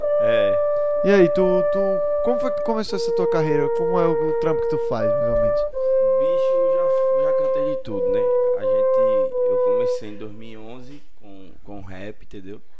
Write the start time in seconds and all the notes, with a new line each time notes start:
0.00 D5
2.88 A#4
4.98 D5
5.72 C5
7.89 B4
8.60 C5
9.31 B4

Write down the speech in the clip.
É. E aí, tu, tu... Como foi que começou essa tua carreira? Como é o, trampo que tu faz, mais ou menos? Bicho, já, já cantei de tudo, né? A gente. Eu comecei em 2011 com, com rap, entendeu?